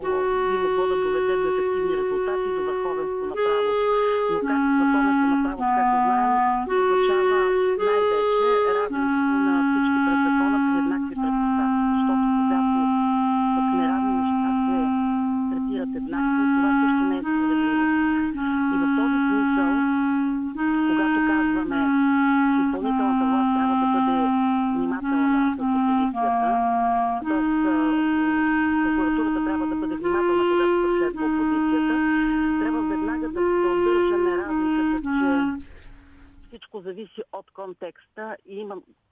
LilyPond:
\new Staff \with { instrumentName = "clarinet" } { \time 4/4 \tempo 4 = 54 fis'2. gis'4 | cis'4 b4 fis'4 gis'4 | cis'2 c'2~ | c'2~ c'8 cis'4 dis'8~ |
dis'8 cis'2 dis'4 cis'8~ | cis'8 c'2 cis'8 c'8 ais8~ | ais8 dis'2~ dis'8 f'4 | dis'2 f'4 dis'8 cis'8 | }